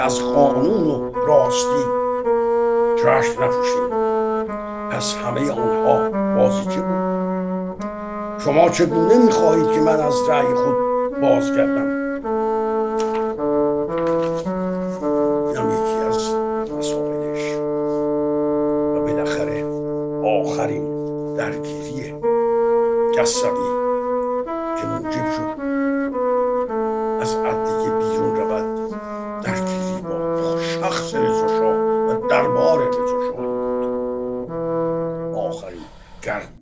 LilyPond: \new Staff \with { instrumentName = "bassoon" } { \time 4/4 \tempo 4 = 54 b,4 b4 ais4 b8 a8 | gis4 a8 g8 fis4 gis4 | a4 b4 cis'4 a4 | d8 e8 fis8 d8 a4 d4~ |
d1 | ais4 b4 e'8 dis'8 cis'8 b8 | a2 gis8 fis8 e4 | a4 b4 b,4 e4 | }